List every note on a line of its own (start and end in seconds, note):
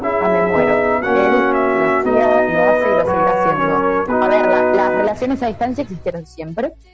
0.00 0.51 C#4
0.00 0.51 E4
0.00 1.01 G#4
0.00 1.02 E5
0.51 1.05 B3
0.51 1.02 D#4
1.01 2.03 A#3
1.01 2.04 C#4
1.01 2.53 F#4
1.01 1.53 F#5
1.53 2.04 E5
2.03 3.05 B3
2.03 2.79 D#4
2.03 3.07 D#5
2.53 3.55 B4
2.79 3.05 E4
3.06 4.07 F#3
3.06 3.56 F#4
3.06 4.08 C#5
3.56 4.07 C#4
3.56 4.09 A#4
4.07 5.08 B3
4.07 5.12 D#4
4.07 5.10 F#4
4.07 5.10 B4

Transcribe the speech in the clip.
Ah, me muero. Él lo hacía, lo hace y lo seguirá haciendo. A ver, las relaciones a distancia existieron siempre,